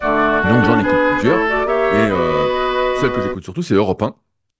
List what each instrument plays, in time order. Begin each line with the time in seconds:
0.00 bassoon D3, clarinet A3, oboe F#4, flute D5
0.42 bassoon D4, clarinet D4, flute A4
0.62 bassoon C#4
0.82 bassoon B3, oboe G#4, flute B4
1.23 bassoon A3, clarinet E4, oboe A4, flute C#5
1.47 clarinet F#4, flute D5
1.65 bassoon A#3, clarinet G4, oboe C#5, flute E5
2.08 bassoon B3, clarinet F#4, oboe B4, flute D#5
2.93 bassoon B2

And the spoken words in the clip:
Donc, j'en écoute plusieurs. Et euh, celle que j'écoute surtout, c'est Europe 1.